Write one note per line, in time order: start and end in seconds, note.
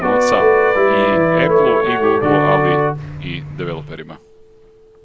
0.00 0.37 B3
0.00 0.75 F#4
0.00 1.85 B4
0.00 1.47 D5
0.39 0.75 A3
0.75 1.12 G3
0.75 1.84 E4
1.12 1.47 E3
1.47 2.20 A3
1.47 2.21 C#5
1.85 2.02 F#4
1.85 2.96 A4
2.02 2.21 G4
2.21 2.95 D3
2.21 2.97 F#4
2.21 2.94 D5